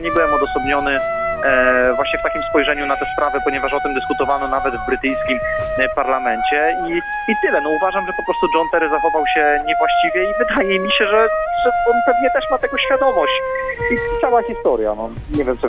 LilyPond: \new Staff \with { instrumentName = "flute" } { \time 4/4 \tempo 4 = 131 d''4 fis''4 e''4 dis''4 | e''2 fis''2~ | fis''2. dis''4~ | dis''4 fis''2 gis''4~ |
gis''2 ais''4 gis''4 | fis''4 f''4 dis''4 cis''4 | dis''4 f''2 dis''8 cis''8 | c''2 ais'2 | }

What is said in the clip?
nie byłem odosobniony e, właśnie w takim spojrzeniu na tę sprawę, ponieważ o tym dyskutowano nawet w brytyjskim e, parlamencie i, i tyle. No uważam, że po prostu John Terry zachował się niewłaściwie i wydaje mi się, że, że on pewnie też ma tego świadomość. I cała historia, no nie wiem, co